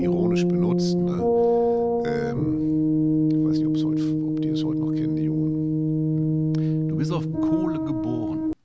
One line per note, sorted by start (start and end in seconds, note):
0.00 1.18 F3
1.18 2.35 A#3
2.37 7.33 D#3
7.33 8.51 D#4